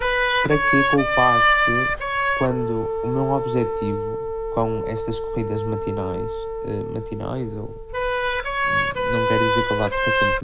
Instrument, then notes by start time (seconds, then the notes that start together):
oboe
0.00 B4
0.49 C#5
0.97 D5
2.00 C#5
2.48 A4
7.93 B4
8.44 C#5
8.95 B4
9.91 C5